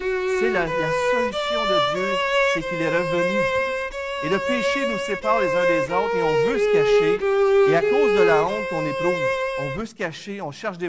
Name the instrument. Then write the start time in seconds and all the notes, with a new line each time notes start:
violin
0.00 F#4
0.66 B4
1.32 D5
1.94 C#5
2.60 C5
3.91 C#5
5.22 C5
5.89 A#4
6.53 G#4
7.19 G4
7.80 G#4
8.47 C5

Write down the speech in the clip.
c'est la, la, solution de Dieu, c'est qu'il est revenu. Et le péché nous sépare les uns des autres et on veut se cacher. Et à cause de la honte qu'on éprouve, on veut se cacher, on cherche des